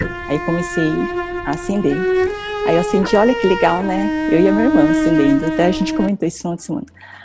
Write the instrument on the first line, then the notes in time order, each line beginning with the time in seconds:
cello
0.02 F4
1.91 F#4
2.26 G#4
3.06 A#4
3.80 D#4